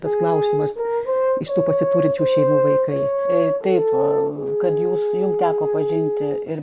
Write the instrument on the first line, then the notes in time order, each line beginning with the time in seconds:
horn
0.02 G#4
0.76 A#4
1.05 C5
1.46 C#5
2.17 C5
2.88 C#5
3.61 A4
4.33 G#4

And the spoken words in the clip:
tas klausimas iš tų pasiturinčių šeimų vaikai. E, taip, kad jūs, jums teko pažinti ir